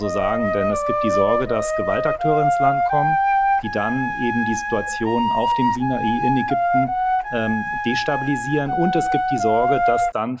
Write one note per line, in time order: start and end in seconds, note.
0.00 0.71 D#5
0.71 1.44 D5
1.45 2.17 D#5
2.18 2.88 F5
2.88 3.60 G5
3.62 5.04 G#5
5.04 5.76 A#5
5.79 6.49 G#5
6.49 6.85 F5
6.86 7.22 F#5
7.23 8.66 G#5
8.66 9.38 F#5
9.38 10.10 F5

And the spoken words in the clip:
so sagen, denn es gibt die Sorge, dass Gewaltakteure ins Land kommen, die dann eben die Situation auf dem Sinai in Ägypten ähm, destabilisieren. Und es gibt die Sorge, dass dann